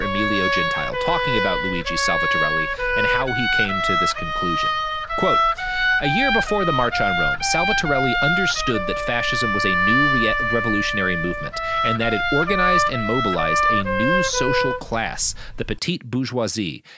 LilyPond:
\new Staff \with { instrumentName = "oboe" } { \time 4/4 \tempo 4 = 130 cis''2 b'2 | cis''2 b'4 fis''4 | e''4 dis''2 e''4 | fis''4 g''4 dis''4 f''4 |
g''4 f''4. dis''8 d''4~ | d''1~ | d''4 e''4 f''4 d''4 | e''4 d''4 c''4 b'4 | }